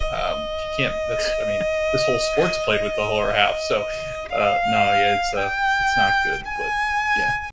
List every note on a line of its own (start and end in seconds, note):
0.00 4.29 D#5
4.30 5.35 F5
5.35 6.42 G5
6.45 7.50 G#5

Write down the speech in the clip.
Um, if you can't, that's. I mean, this whole sport's played with the lower half, so uh, no, yeah, it's uh, it's not good, but yeah,